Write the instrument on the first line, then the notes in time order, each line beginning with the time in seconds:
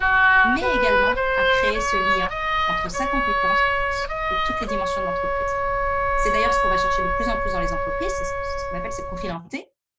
oboe
0.00 F#4
0.61 B4
1.15 C5
1.73 C#5
2.29 D#5
2.93 C#5
4.08 D#5
4.66 C#5